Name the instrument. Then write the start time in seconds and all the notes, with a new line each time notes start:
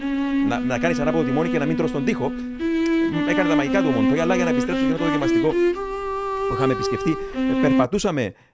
viola
0.00 C#4
0.52 B3
2.60 E4
3.12 D4
3.65 C4
4.15 B3
4.67 C4
4.98 D4
5.21 E4
5.51 F4
5.74 G4
7.33 C4